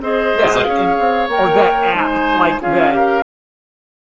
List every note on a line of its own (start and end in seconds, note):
0.00 0.32 C4
0.00 1.30 G#4
0.00 0.67 C5
0.00 0.63 D#5
0.34 0.65 G#3
0.63 0.98 C#4
0.63 1.96 C#5
0.63 1.27 F5
0.99 1.28 C4
1.28 1.92 A#3
1.28 1.94 A#4
1.28 1.95 G5
1.94 2.58 G#3
1.94 2.58 D#4
1.94 2.61 C5
1.94 2.60 G#5
2.60 3.22 C#4
2.60 2.90 F4
2.60 2.93 G#4
2.60 3.22 F5
2.90 3.22 G4
2.90 3.22 A#4